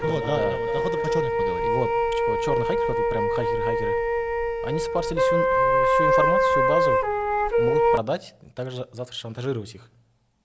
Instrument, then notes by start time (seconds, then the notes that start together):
flute
0.00 A#4
5.16 C5
7.02 G#4
7.51 A#4